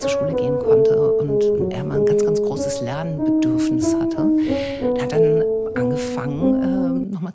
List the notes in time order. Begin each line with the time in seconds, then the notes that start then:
0.01 C#4
0.32 B3
0.64 A3
1.26 G#3
1.59 F#3
1.91 G#3
2.56 C#4
3.18 D#4
3.82 E4
4.14 D#4
4.48 C#4
4.81 B3
5.12 A3
5.74 B3
6.40 C4